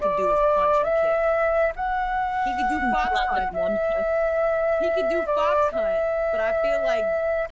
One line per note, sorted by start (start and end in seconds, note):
0.00 0.83 D5
0.83 1.72 E5
1.76 3.52 F#5
3.53 5.26 E5
5.26 5.70 D5
5.72 7.48 E5